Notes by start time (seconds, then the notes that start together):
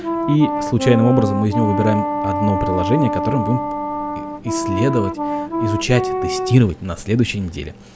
0.00 E4
0.36 D4
0.74 C4
1.47 D4
4.41 E4
5.14 D4
5.47 E4
5.85 F#4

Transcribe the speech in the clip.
и случайным образом мы из него выбираем одно приложение, которое мы будем исследовать, изучать, тестировать на следующей неделе.